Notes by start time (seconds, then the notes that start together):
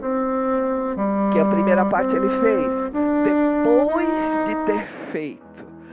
0.00 C4
0.96 G3
1.94 C4
2.92 D4
3.86 D#4